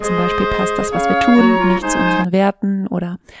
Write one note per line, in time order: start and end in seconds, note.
0.00 0.89 G#3
0.00 1.35 G#4
0.00 0.91 C5
0.00 0.89 D#5
0.90 1.35 C#3
0.90 1.81 C#5
0.90 1.35 F5
1.35 1.81 F#3
1.35 1.58 F#4
1.35 1.80 A#5
1.58 1.79 F4
1.79 2.25 G#3
1.79 2.24 D#4
1.79 2.25 C5
1.79 2.25 G#5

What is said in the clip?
Zum Beispiel passt das, was wir tun, nicht zu unseren Werten oder